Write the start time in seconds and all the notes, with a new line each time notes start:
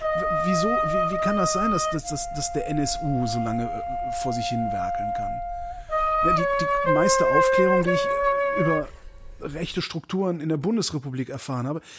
0.00 D#5
1.97 F5
5.89 D#5
6.37 C#5
6.85 C5
7.86 C#5